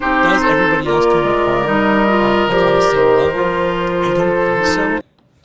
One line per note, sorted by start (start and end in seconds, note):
0.00 0.86 C4
0.00 0.82 D#4
0.00 0.40 G4
0.00 0.84 C5
0.40 0.82 A4
0.82 1.23 A#3
0.82 1.64 F4
0.82 4.17 A#4
0.82 1.67 D5
1.23 1.65 G#3
1.64 2.47 G3
1.64 2.06 D#4
1.64 2.50 D#5
2.08 2.49 F4
2.47 2.89 F3
2.47 3.33 G4
2.47 2.93 D5
2.94 3.34 D#3
2.94 5.01 C5
3.34 5.00 F3
3.34 4.58 F4
4.17 5.01 A4
4.58 5.00 D#4